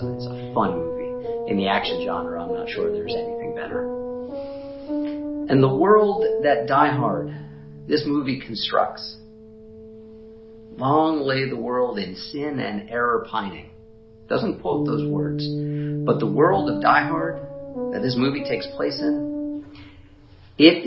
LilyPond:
\new Staff \with { instrumentName = "tuba" } { \time 4/4 \tempo 4 = 98 b,4 b4 ais4 b4 | ais8 gis8 ais4 b4 cis'4 | d'4 g4 a4 d4 | a1~ |
a1~ | a1 | d2. d'4 | cis'4 b4 cis'4 d'4 | }